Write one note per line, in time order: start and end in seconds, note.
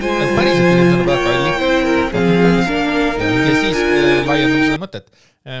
0.00 0.27 G#3
0.00 1.56 F4
0.00 1.07 C5
0.00 1.06 G#5
0.28 0.51 G3
0.51 1.04 F3
1.07 1.59 A#3
1.07 1.59 C#5
1.07 2.13 G5
1.56 2.12 C4
1.56 2.10 E4
1.56 1.83 C5
1.83 2.10 A#4
2.11 2.65 F3
2.11 2.67 C4
2.11 2.64 G#4
2.11 3.18 F5
2.65 3.20 A#3
2.65 3.14 D4
2.65 4.76 A#4
3.14 3.67 D#4
3.14 3.72 D#4
3.14 3.71 G5
3.72 4.25 D4
3.72 4.24 F4
3.72 4.25 G#5
4.24 4.76 D#4
4.24 4.76 G5